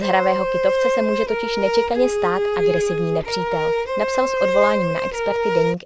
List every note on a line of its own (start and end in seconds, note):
0.00 1.27 C5
1.27 1.91 A#4
1.94 3.22 G#4
3.24 3.86 A#4
3.86 5.12 C5
5.12 5.74 A#4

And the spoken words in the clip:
hravého kytovce se může totiž nečekaně stát agresivní nepřítel, napsal s odvoláním na experty deník